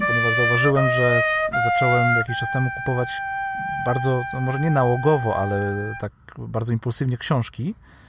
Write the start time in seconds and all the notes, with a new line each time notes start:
0.00 D5
0.75 D#5
1.52 F5
2.26 G5